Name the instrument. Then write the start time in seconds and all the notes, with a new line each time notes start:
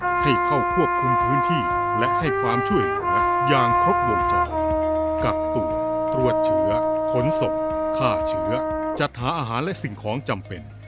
trombone
0.01 F4
2.25 G4
3.00 F4
4.49 D#4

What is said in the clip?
ให้เข้าควบคุมพื้นที่และให้ความช่วยเหลืออย่างครบวงจรกักตัวตรวจเชื้อขนส่งฆ่าเชื้อจัดหาอาหารและสิ่งของจำเป็น